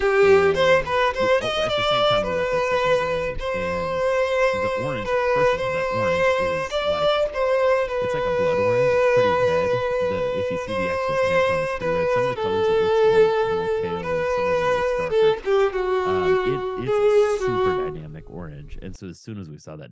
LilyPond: \new Staff \with { instrumentName = "violin" } { \time 4/4 \tempo 4 = 107 g'4 c''8 b'8 c''8 dis''8 d''4 | b'2 c''2~ | c''4 b'4 c''2 | d''4 c''4 b'2~ |
b'2. c''4~ | c''4 b'4 a'2~ | a'4 b'2 a'8 g'8 | fis'2 gis'4 fis'4 | }